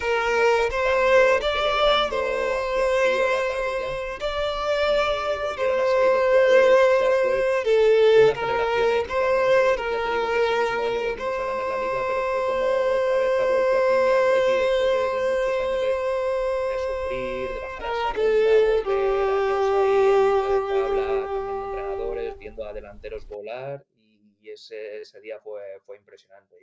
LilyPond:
\new Staff \with { instrumentName = "violin" } { \time 4/4 \tempo 4 = 86 ais'4 c''4 d''4 c''4~ | c''2 d''2 | c''2. a'4 | ais'4 c''4 ais'2 |
c''1~ | c''1~ | c''4. ais'8 a'4 g'4~ | g'1 | }